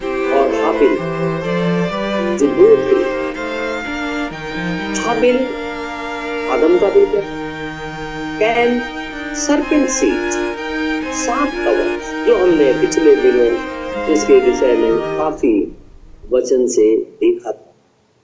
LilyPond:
<<
  \new Staff \with { instrumentName = "violin" } { \time 4/4 \tempo 4 = 125 c''2. d''4~ | d''4 c''2 f''4~ | f''4 g''2 f''4~ | f''2. g''4~ |
g''1 | gis''2 g''4 gis''4~ | gis''4 g''2.~ | g''4 f''4. dis''4. | }
  \new Staff \with { instrumentName = "violin" } { \time 4/4 g'4 a'8 b'8 c''2 | b'4 g'2 c''4 | ais'1~ | ais'1~ |
ais'1 | c''4 ais'2 c''4 | ais'1 | c''2 ais'2 | }
  \new Staff \with { instrumentName = "viola" } { \time 4/4 e'2 g'4 a'4 | g'8 f'8 dis'2. | d'4 dis'2 d'4~ | d'2. dis'4~ |
dis'1~ | dis'4 f'4 dis'2 | f'4 dis'2.~ | dis'2 d'4 g'4 | }
  \new Staff \with { instrumentName = "cello" } { \time 4/4 c'8 b8 a4 e4 f4 | g4 c4 c'8 ais8 a4 | ais4 dis8 f8 g8 dis8 ais4~ | ais2. dis4~ |
dis2 dis'4 d'4 | c'4 d'4 dis'4 c'4 | d'4 dis'4 dis4 dis'8 d'8 | c'8 ais8 gis4 ais4 dis4 | }
>>